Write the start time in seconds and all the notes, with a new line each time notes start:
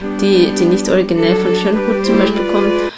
0.00 G3 B3 D4 G4
1.13 F#3 D4 A4
1.73 G3 G4 B4
2.00 E4 C5
2.33 F4 B4 D5
2.47 G#3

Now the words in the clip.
die, die nicht originell von Schönhut zum mhm. Beispiel kommen.